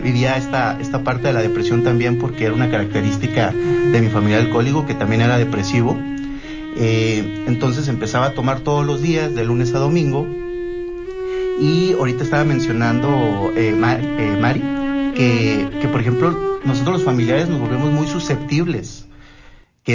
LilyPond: \new Staff \with { instrumentName = "viola" } { \time 4/4 \tempo 4 = 103 cis'2 f'2 | dis'4 cis'8 dis'8 f'4 dis'4 | cis'2. dis'4~ | dis'2. f'4~ |
f'2. fis'4~ | fis'4 e'4 d'4 e'4 | d'4 cis'4 b8 cis'8 d'8 fis'8 | g'8 cis'8 fis'8 e'8 d'2 | }